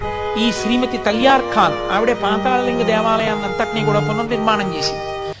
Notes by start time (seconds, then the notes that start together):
0.00 G#3 G#4 B4 D#5
0.52 F#4
1.07 A#3 F4 A#4 D5
1.64 G#3
2.14 G3 G4 D#5
2.66 F3
3.20 D#3 G#4 F5
3.75 D3
4.28 D#3 G4 D#5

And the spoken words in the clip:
ఈ శ్రీమతి తల్యార్ ఖాన్ ఆవిడే పాతాళలింగ దేవాలయాన్ని అంతటినీ కూడా పునర్నిర్మాణం చేసింది.